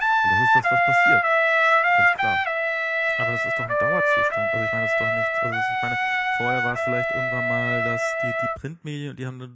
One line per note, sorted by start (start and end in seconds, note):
0.00 0.61 A5
0.63 1.23 F5
1.23 1.83 E5
1.83 2.14 F5
2.18 2.45 G5
2.45 3.68 E5
3.69 4.30 D5
4.31 5.52 E5
5.52 6.74 F#5
6.74 8.57 E5